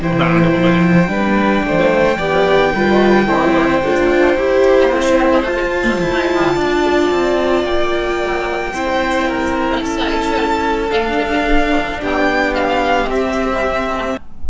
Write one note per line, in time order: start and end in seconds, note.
0.00 0.55 E3
0.00 1.07 E4
0.00 1.10 C5
0.00 5.45 G5
0.55 1.08 F3
1.07 1.62 G3
1.07 2.16 D4
1.07 1.65 B4
1.63 2.18 A3
1.63 2.17 C5
2.17 2.73 B3
2.17 2.73 G4
2.17 2.72 D5
2.74 3.28 G3
2.74 3.26 F4
2.74 3.27 B4
3.26 3.82 C4
3.26 3.81 E4
3.26 6.54 C5
3.83 4.36 D4
3.83 4.37 F4
4.36 4.90 E4
4.36 4.92 G4
4.91 5.45 C4
4.91 5.46 E4
5.45 5.99 F4
5.45 8.73 F4
5.45 7.64 A5
6.00 6.55 E4
6.54 7.10 D4
6.54 8.72 D5
7.10 7.63 C4
7.63 8.72 A#3
7.63 9.82 G5
8.72 9.81 C4
8.72 10.89 E4
8.72 9.27 C5
9.27 9.80 A#4
9.80 10.90 C#4
9.80 11.98 A4
9.80 10.90 A5
10.89 13.07 D4
10.89 12.01 D4
10.89 12.00 F5
12.00 13.06 B3
12.00 14.17 G4
12.00 12.54 G5
12.54 13.08 F5
13.06 14.15 C4
13.06 14.17 C4
13.06 14.17 E5